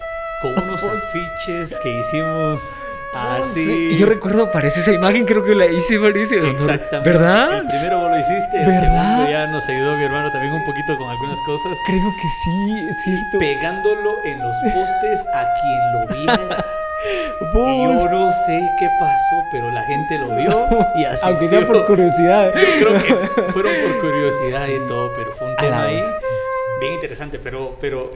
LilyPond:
\new Staff \with { instrumentName = "flute" } { \time 4/4 \tempo 4 = 71 e''2 dis''4 cis''4~ | cis''4 dis''4 b'4 cis''4 | dis''4 f''4 fis''4 gis''4~ | gis''4 ais''2 gis''4~ |
gis''4 fis''4 f''4 dis''4~ | dis''4 f''4 g''4 gis''4 | f''4 dis''4 f''8 dis''8 cis''4 | c''4 cis''4 dis''4 c''4 | }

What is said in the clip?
con unos afiches que hicimos así. Yo recuerdo, parece esa imagen, creo que la hice, parece. Exactamente. ¿Verdad? El primero vos lo hiciste, el segundo ya nos ayudó mi hermano también un poquito con algunas cosas. Creo que sí, es cierto. Pegándolo en los postes a quien lo viera. Y yo no sé qué pasó, pero la gente lo vio y así. Aunque sea por curiosidad. Yo creo que fueron por curiosidad y todo, pero fue un tema ahí bien interesante, pero, pero